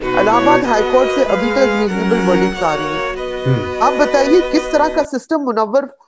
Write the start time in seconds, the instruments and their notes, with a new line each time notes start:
0.00 cello B2, viola D#4, violin F#4 B4
0.29 viola E4, violin C#5
0.62 cello B3, viola F#4, violin B4 D#5
0.95 cello A#3
1.25 cello G#3, viola G#4, violin F5
1.86 cello F#3, viola C#4, violin A#4 F#5
2.52 cello A#3, viola F#4, violin C#5
3.14 cello B3, violin B4 D#5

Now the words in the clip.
इलाहाबाद हाईकोर्ट से अभी तक रीजनेबल वर्डिक्स आ रही हैं। हम्म। आप बताइए किस तरह का सिस्टम मुनवर